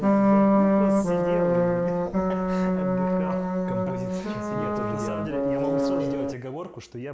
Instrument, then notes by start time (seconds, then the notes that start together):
bassoon
0.00 G3
1.03 F3
2.12 F#3
4.23 G#3
5.28 C#3